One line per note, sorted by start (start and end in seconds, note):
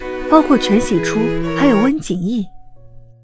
0.00 0.94 B3
0.00 0.95 D#4
0.00 0.93 F#4
0.00 1.41 B4
0.93 1.89 E3
0.93 1.89 E4
0.93 1.41 G#4
1.42 1.89 A#4
1.42 1.89 C#5